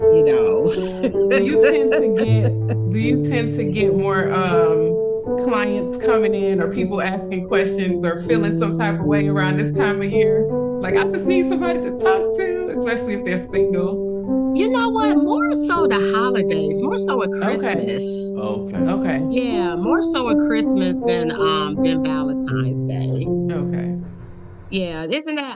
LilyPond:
\new Staff \with { instrumentName = "tuba" } { \time 4/4 \tempo 4 = 80 a4 fis8 g8 a4 a,4 | d4 g4 a4 b4 | a8 g8 fis4 g8 f8 e4 | d4 g8 a8 b8 g8 c'8 b8 |
a4 b4 g4 c'4 | d'4 g2.~ | g4 c'4 f'8 e'8 d'8 c'8 | ais8 g8 c'4 c4 f4 | }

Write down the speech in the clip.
you know. Do you tend to get do you tend to get more um clients coming in or people asking questions or feeling some type of way around this time of year? Like I just need somebody to talk to, especially if they're single. You know what? More so the holidays, more so at Christmas. Okay. Okay. Yeah, more so at Christmas than um than Valentine's Day. Okay. Yeah, isn't that?